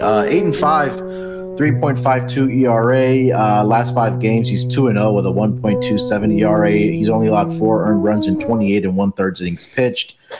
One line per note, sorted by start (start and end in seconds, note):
0.00 0.55 G#3
0.57 1.65 F#3
1.65 5.64 B2
5.65 6.20 B3
6.22 7.84 E3
7.84 8.09 E4
8.09 8.37 D#4
8.38 8.66 C#4